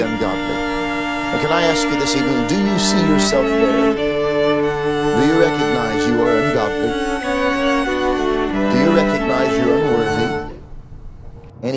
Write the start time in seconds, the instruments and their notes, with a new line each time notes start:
0.00 cello A#3, viola D4, violin A#4 F5
2.65 cello G3, violin E5
3.30 cello A3, viola C#4, violin A4
3.95 cello D3, viola D4, violin D5
4.62 violin F#5
5.92 cello D4
6.25 violin E5
6.56 violin F#5
6.88 cello C#4
7.21 cello B3, viola C#4, violin C#5
7.54 cello A#3
7.85 cello B3, viola D4, violin F#4
8.16 cello A3
8.51 cello G3, violin B4 E5
9.15 cello A3, viola C#4, violin A4
9.82 cello D3, viola A3, violin F#5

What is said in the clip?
ungodly. Now, can I ask you this evening do you see yourself there? Do you recognize you are ungodly? Do you recognize you're unworthy and